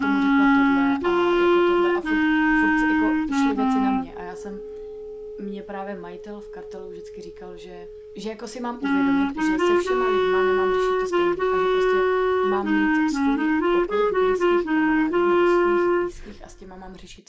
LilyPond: \new Staff \with { instrumentName = "clarinet" } { \time 4/4 \tempo 4 = 119 cis'2 f'2 | dis'2~ dis'8 cis'8 c'4 | gis'1~ | gis'1~ |
gis'4. cis'4 dis'8 f'8 fis'8~ | fis'2 f'8 fis'4.~ | fis'4 dis'4 cis'8 dis'8 f'8 gis'8 | fis'8 f'8 dis'4 f'2 | }